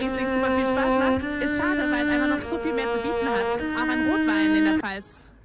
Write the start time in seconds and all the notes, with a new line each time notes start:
0.00 C4
1.20 D4
2.41 A#3
3.59 D#4